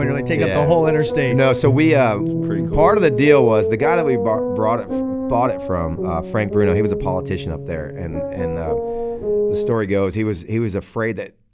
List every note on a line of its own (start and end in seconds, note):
0.00 0.52 B2
0.53 0.80 B3
0.83 1.08 A#3
1.08 1.62 B3
1.63 2.16 B2
2.16 2.70 E3
2.71 3.23 G#3
3.23 3.77 A3
3.80 4.32 A#3
4.32 4.86 B3
4.88 5.42 C4
5.42 5.96 C#4
5.96 6.50 F#3
6.50 7.00 G#3
7.00 8.09 C#3
8.13 8.36 C#4
8.36 8.63 B3
8.65 9.19 A#3
9.21 9.72 G#3